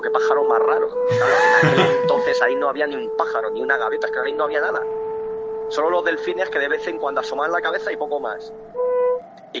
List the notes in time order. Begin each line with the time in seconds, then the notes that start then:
0.00 A4
0.91 B4
2.73 A4
8.74 B4